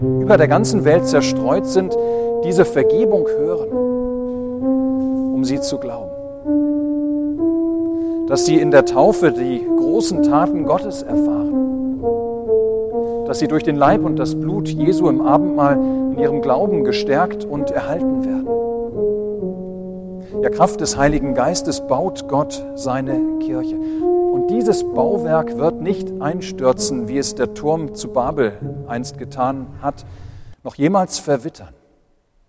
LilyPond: \new Staff \with { instrumentName = "tuba" } { \time 4/4 \tempo 4 = 65 c4 c'4 ais4 a4 | b4 c'4 cis'4 d'4 | e'4 f'4. e'8 d'8 cis'8 | d'8 c'8 ais8 a8 ais4 dis4 |
dis'8 d'8 c'8 ais8 gis4 cis'8 c'8 | ais8 gis8 fis4 gis4 cis'4~ | cis'4 dis'4 f'4 ais4 | fis4 gis2 cis4 | }